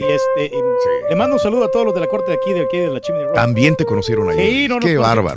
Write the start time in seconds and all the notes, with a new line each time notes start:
0.00 C5
0.51 B4
1.01 D5
1.52 C5
3.03 D5
3.53 C5
3.78 A#4
4.04 A4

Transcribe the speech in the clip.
Y este, y le mando un saludo a todos los de la corte de aquí, de aquí de la Chimney Rock. También te conocieron ahí. Sí, no nos Qué conocemos, bárbaro.